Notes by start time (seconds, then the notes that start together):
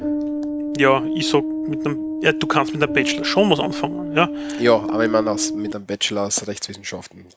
0.00 D4
0.93 D#4
2.86 D4
4.77 D#4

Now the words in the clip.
Ja, ich sag, mit einem, ja, du kannst mit einem Bachelor schon was anfangen, ja. Ja, aber ich meine mit einem Bachelor aus Rechtswissenschaften.